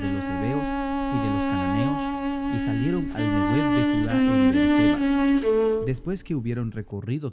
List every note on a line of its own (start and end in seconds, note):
0.00 3.16 C#4
3.16 4.07 D4
4.09 4.53 C4
4.53 4.96 D4
4.96 5.42 C#4
5.42 5.87 A3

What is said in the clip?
de los hebeos y de los cananeos, y salieron al Nehueb de Judá en Beerseba. Después que hubieron recorrido